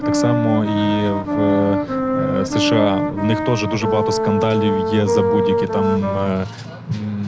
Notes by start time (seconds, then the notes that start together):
0.00 D4
0.62 D#4
1.25 D4
1.86 C4
2.49 D4
3.15 D#4
3.80 A3
5.04 A#3
5.66 A3
6.00 G3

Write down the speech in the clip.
Так само і в е, США. В них теж дуже багато скандалів є за будь-які там.